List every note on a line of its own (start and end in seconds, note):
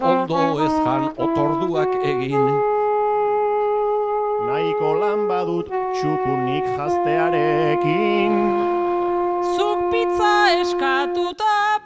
0.00 0.27 C4
0.29 0.55 C#4
0.55 1.12 D#4
1.14 1.70 E4
1.70 2.27 F#4
2.27 5.66 G#4
5.66 6.79 F#4
6.80 11.32 F4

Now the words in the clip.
ondo ez jan otorduak egin. Nahiko lan badut txukunik jaztearekin. Zuk pizza eskatuta